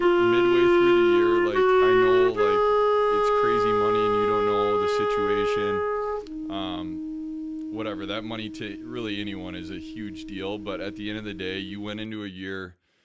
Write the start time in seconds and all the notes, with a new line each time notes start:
0.00 F4
1.52 F#4
2.34 G#4
6.22 D#4